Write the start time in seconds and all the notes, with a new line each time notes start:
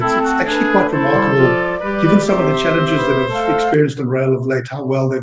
0.00 A3 C4 E4 A4
0.23 F#4
0.44 D4 G#4 B4
0.91 E4 A4 C5
1.13 G3
1.35 F3 F4 D5
1.79 G3 G4 B4
2.26 C3 C5 E5
2.74 C4
2.95 B3
3.26 A3 A4 F5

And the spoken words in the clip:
It's it's actually quite remarkable, given some of the challenges that have experienced on rail of late, how well they've